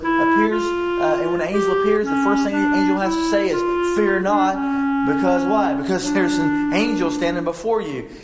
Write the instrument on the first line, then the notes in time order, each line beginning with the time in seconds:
clarinet
0.02 E4
0.49 F4
1.50 G4
2.02 C#4
2.49 D4
3.00 E4
3.49 F4
4.25 D4
4.50 C#4
6.00 D4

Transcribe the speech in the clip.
appears, uh, and when an angel appears, the first thing the angel has to say is, Fear not. Because why? Because there's an angel standing before you.